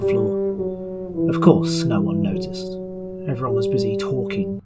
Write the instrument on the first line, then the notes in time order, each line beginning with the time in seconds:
tuba
0.00 G3
0.57 F#3
1.14 E3
2.31 F#3
3.46 G3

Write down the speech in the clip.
floor. Of course, no one noticed. Everyone was busy talking,